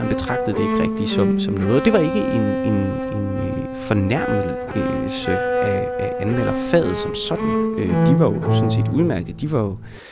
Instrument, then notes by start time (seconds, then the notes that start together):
double bass
0.00 C4
0.25 B3
0.56 A3
1.09 G3
1.64 C4
4.16 B3
4.70 C4
5.22 B3
6.31 C4
6.84 G#3
7.37 A3
7.90 E3
8.45 A2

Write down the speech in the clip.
Han betragtede det ikke rigtigt som, som noget. Og det var ikke en, en, en øh, fornærmelse af, af anmelderfaget som sådan. Øh, de var jo sådan set udmærket. De var jo